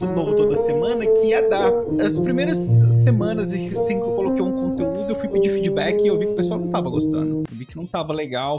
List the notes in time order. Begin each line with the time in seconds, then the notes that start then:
0.00 F#3
0.25 G#3
0.53 A#3
1.03 A3
1.59 A#3
1.87 D#3
2.16 F3
2.66 A#2
3.18 F3
3.75 A#3
4.23 C4
4.77 C#4
5.31 G3
5.86 G#3
6.36 F3
6.92 D#3